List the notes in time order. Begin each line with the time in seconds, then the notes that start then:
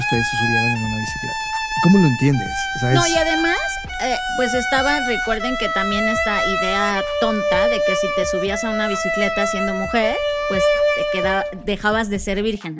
0.00 G#5
0.75 A5
2.32 G5
3.88 F#5
5.39 E5
6.94 D5
8.49 E5
10.01 D5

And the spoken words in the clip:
ustedes se subieran en una bicicleta. ¿Cómo lo entiendes? O sea, No, es- y además, eh, pues estaba, recuerden que también esta idea tonta de que si te subías a una bicicleta siendo mujer, pues te queda, dejabas de ser virgen,